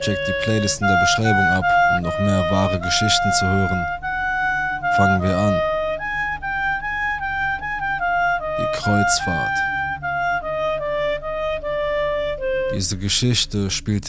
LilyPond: \new Staff \with { instrumentName = "clarinet" } { \time 4/4 \tempo 4 = 150 cis''2 f''4 fis''4 | f''4 dis''2 f''4~ | f''2 fis''2 | f''4 dis''2 gis''4 |
g''4 gis''4 g''4 gis''8 g''8 | f''4 dis''4 f''4 g''4~ | g''4 f''4 dis''4 d''4 | dis''4 d''2 c''4 | }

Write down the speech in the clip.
check die Playlist in der Beschreibung ab, um noch mehr wahre Geschichten zu hören. Fangen wir an. Die Kreuzfahrt. Diese Geschichte spielt